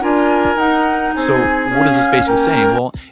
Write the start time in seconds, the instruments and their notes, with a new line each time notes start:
0.00 bassoon D4, clarinet F4, oboe A#4, flute G#5
0.55 bassoon D#4, clarinet D#4, flute F#5
1.14 bassoon C4, oboe G#4, flute G#5
1.69 bassoon C#4, clarinet C#4, flute F5
2.26 bassoon A#3, oboe A#4, flute G5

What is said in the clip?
So, what is this basically saying? Well,